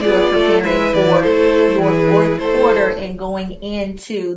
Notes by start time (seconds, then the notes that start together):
0.00 B3 F4 G#4 D5
0.33 A3 A4
0.62 G#3 E4 B4 E5
0.93 E3 D5
1.22 A3 A4 C5
1.78 E3 G#4 B4
2.38 A3 A4 C5